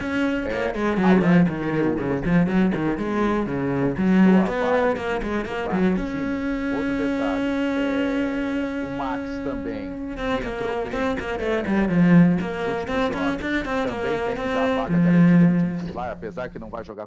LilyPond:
\new Staff \with { instrumentName = "cello" } { \time 4/4 \tempo 4 = 121 cis'4 ais8 gis8 fis8 f8 dis4 | cis8 f8 fis8 dis8 gis4 cis4 | fis4 b4 ais8 gis8 ais8 fis8 | cis'1~ |
cis'1~ | cis'8 c'8 ais4 c'8 ais8 a8 g8 | f4 ais4 c'8 cis'8 d'8 c'8 | ais4 c'4 f2 | }